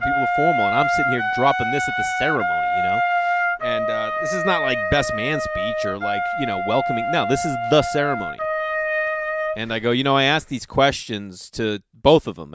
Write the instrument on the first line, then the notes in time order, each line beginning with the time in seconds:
trumpet
0.00 F5
1.17 F#5
2.39 F5
3.60 D#5
5.99 F5
8.38 D#5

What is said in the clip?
People are formal, and I'm sitting here dropping this at the ceremony, you know. And uh, this is not like best man speech or like you know welcoming. No, this is the ceremony. And I go, you know, I asked these questions to both of them.